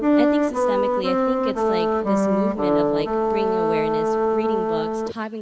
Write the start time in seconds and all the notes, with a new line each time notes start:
0.00 D4
0.53 B3
1.02 C4
1.54 A3
2.03 G3
2.56 D3
3.04 A3